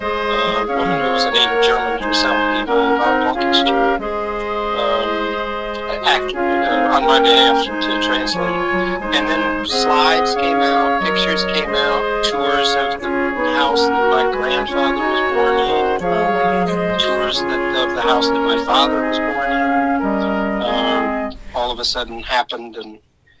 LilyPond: <<
  \new Staff \with { instrumentName = "flute" } { \time 4/4 \tempo 4 = 90 dis''4 f''4 fis''4 gis''4 | fis''4 f''4 dis''2~ | dis''4. f''4 g''4 gis''8~ | gis''2~ gis''8 fis''4 f''8~ |
f''8 dis''2 f''4 cis''8~ | cis''8 fis''4 gis''4. fis''4 | f''4 dis''4 cis''2 | dis''4 f''4 dis''2 | }
  \new Staff \with { instrumentName = "oboe" } { \time 4/4 c''4 cis''2 c''4 | ais'4 gis'8 ais'8 c''2~ | c''4. gis'4 ais'4 c''8~ | c''8 cis''4 c''4 dis''4 cis''8~ |
cis''4. c''4 cis''4 gis'8~ | gis'8 ais'4 b'8 cis''4. c''8 | cis''4 c''4 gis'4 ais'4~ | ais'8 gis'4. ais'4 gis'4 | }
  \new Staff \with { instrumentName = "clarinet" } { \time 4/4 gis'2 ais'4 dis'4 | cis'8 dis'8 f'8 g'8 gis'2~ | gis'4 fis'8 f'8 dis'8 cis'4 dis'8~ | dis'8 f'4 dis'4 gis'4.~ |
gis'8 ais'4 gis'2 f'8 | dis'8 cis'8 fis'4 f'8 fis'4. | gis'4. fis'8 f'4 cis'4 | dis'4 cis'2 c'4 | }
  \new Staff \with { instrumentName = "bassoon" } { \time 4/4 gis4 cis'8 c'8 ais4 gis4 | ais8 c'8 cis'4 gis2~ | gis4. cis'8 c'8 ais4 gis8~ | gis8 f8 fis8 gis4 c'4 cis'8~ |
cis'8 fis4 gis4 cis4 cis'8 | b8 ais4 gis8 cis'8 dis'8 ais8 dis8 | f8 fis8 gis4 cis4 ais4 | c'4 cis'4 g4 gis4 | }
>>